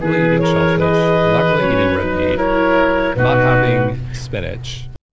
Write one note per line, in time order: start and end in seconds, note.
0.00 1.58 E3
0.00 0.39 G#4
0.00 1.58 G#4
0.00 0.38 B4
0.38 0.79 A#4
0.38 0.78 C#5
0.79 2.36 B4
0.79 1.58 D#5
1.58 3.15 F#3
1.58 1.97 C#4
1.58 1.98 C#5
1.97 2.37 D#4
1.97 2.39 B4
2.36 3.16 E4
2.36 3.15 A#4
2.36 3.14 C#5
3.14 3.95 B2
3.14 3.95 D#4
3.14 3.96 F#4
3.14 3.93 B4